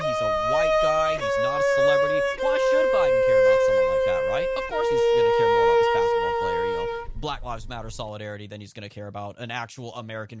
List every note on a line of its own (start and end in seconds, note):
0.00 1.18 D#5
1.19 2.37 C#5
2.37 4.70 C5
4.70 7.05 A#4